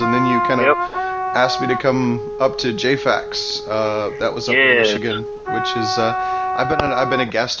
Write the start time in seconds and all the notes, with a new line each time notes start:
0.00 F4
0.93 F#4
1.82 G#4
5.45 F#4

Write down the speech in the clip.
and then you kind of Yep. asked me to come up to JFAX. Uh, that was up in Michigan, which is uh, I've been a, I've been a guest